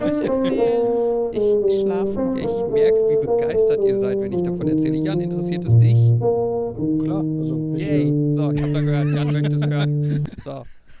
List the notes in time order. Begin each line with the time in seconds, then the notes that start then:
0.00 D4
0.27 C4
0.57 A#3
1.34 G#3
1.61 G3
2.15 C4
2.43 A#3
2.70 A3
3.26 A#3
3.52 A3
3.77 G3
4.31 F3
4.61 D#3
5.12 F3
5.67 A#2
6.20 A#3
6.78 D#3
7.84 D3